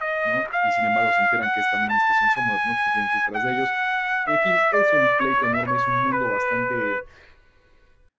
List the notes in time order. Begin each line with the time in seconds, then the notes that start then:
0.00 D#5
0.52 F5
1.41 F#5
1.89 A5
2.36 G#5
3.33 F#5
4.26 E5
4.72 D5
5.19 C#5
5.42 D5
5.53 E5
5.66 C#5
6.12 B4